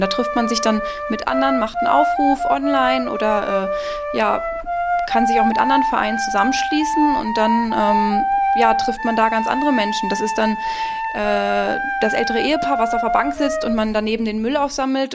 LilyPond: \new Staff \with { instrumentName = "flute" } { \time 4/4 \tempo 4 = 139 d''2. e''4 | f''4 g''8 f''8 e''4 d''4~ | d''4.~ d''16 e''4 f''4 g''16~ | g''8. a''4 g''2 a''16~ |
a''8. ais''4 a''4 g''4~ g''16~ | g''8. a''2.~ a''16~ | a''2 f''4 g''4~ | g''4 f''2 dis''4 | }